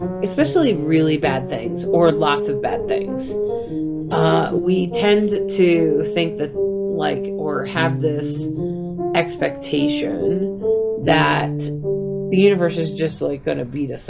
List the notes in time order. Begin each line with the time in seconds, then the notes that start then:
0.00 F#3
0.38 C#3
1.24 F#3
1.64 F3
1.84 G3
2.02 G#3
2.67 A#3
2.77 G#3
2.86 G3
3.06 C4
3.28 G#3
3.48 A#3
3.66 D#3
4.09 G#3
4.27 G3
4.50 F3
4.91 A#3
5.11 G#3
5.31 G3
5.71 G#3
6.54 G3
7.75 C3
8.15 D3
8.36 D#3
8.57 F3
8.97 F4
9.38 C#4
9.78 D4
10.19 G3
10.61 A3
11.04 D3
11.82 G3